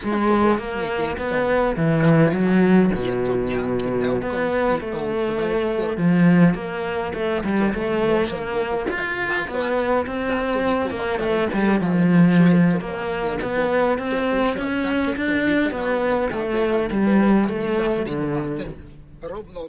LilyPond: \new Staff \with { instrumentName = "cello" } { \time 4/4 \tempo 4 = 103 gis4 ais4 b4 e4 | fis4 b,2~ b,16 b8.~ | b16 a2 f4 ais8.~ | ais16 a8 g8 a4 ais4 f'8.~ |
f'16 b4 c'4. ais8 a8 g16~ | g16 f4.~ f16 ais4 b4 | c'4 cis'4 d'4 b4 | a4 g4 a4 d4 | }